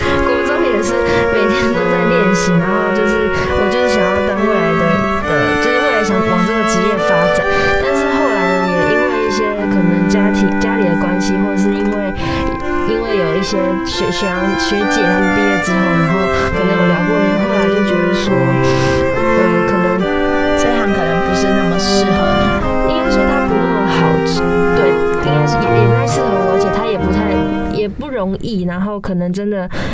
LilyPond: <<
  \new Staff \with { instrumentName = "violin" } { \time 4/4 \tempo 4 = 69 cis''1 | d''4 e''4 fis''4 e''4 | d''8 g''8 a''2 g''4~ | g''1 |
a''8 g''4 f''8 e''4 d''4~ | d''4 c''2 d''4 | dis''4 d''4 c''4 ais'4 | gis'4 ais'4 g'4 dis'4 | }
  \new Staff \with { instrumentName = "trumpet" } { \time 4/4 gis'4 ais'4 b'4 ais'4 | b'4 cis''4 d''4 cis''4 | d''4 e''4 d''8 c''8 b'4~ | b'2 c''2~ |
c''4 d''4. c''4. | b'4 g'4 a'4 g'4~ | g'4. f'8 dis'8 f'8 g'4 | f'2 dis'4 ais4 | }
  \new Staff \with { instrumentName = "clarinet" } { \time 4/4 f'4. fis'8 gis'4 fis'4~ | fis'4 g'4 a'2~ | a'8 g'4. fis'4 d'4~ | d'2 e'8 f'8 g'8 e'8 |
f'8 e'8 d'4 e'8 g'8 a'8 d'8 | g'8 f'8 e'4 f'4 d'4 | c'4 b4 c'2~ | c'4 ais2 g4 | }
  \new Staff \with { instrumentName = "double bass" } { \time 4/4 cis'8 c'8 ais4 f4 fis4 | b4 a8 g8 d'4 a4 | b4 cis'4 d'4 g4~ | g2 c'8 d'8 e'8 c'8 |
f'4 b4 c'4 f4 | g4 c4 a4 b4 | c'4 g4 gis8 g8 f8 e8 | f8 dis8 d8 ais,8 dis4 dis,4 | }
>>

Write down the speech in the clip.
国中也是每天都在练习。然后就是我就是想要当未来的的，就是未来想往这个职业发展。但是后来呢，也因为一些可能家庭家里的关系，或是因为。因为有一些学学长学姐他们毕业之后，然后可能有聊过天，后来就觉得说，呃，可能这行可能不是那么适合你，应该说它不那么好，对，应该是也也不太适合我，而且它也不太也不容易，然后可能真的